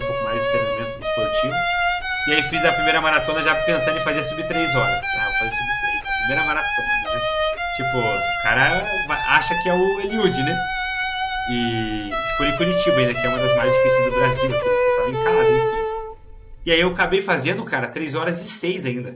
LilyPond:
\new Staff \with { instrumentName = "violin" } { \time 4/4 \tempo 4 = 119 cis''2 dis''4 f''4 | fis''4 f''4 dis''2~ | dis''4 f''4 g''4 gis''4 | g''4 gis''4 dis''4 f''4~ |
f''4 fis''8 gis''8 a''2 | fis''1 | e''4 d''4 e''8 d''8 c''4 | b'8 c''16 d''16 b'4 a'2 | }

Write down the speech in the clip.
um pouco mais de treinamento esportivo. E aí fiz a primeira maratona já pensando em fazer sub 3 horas. Ah, vou fazer sub 3, tá? Primeira maratona, né? Tipo, o cara acha que é o Eliud, né? E escolhi Curitiba ainda, que é uma das mais difíceis do Brasil aqui, né? Que eu tava em casa, enfim. E aí eu acabei fazendo, cara, 3 horas e 6 ainda.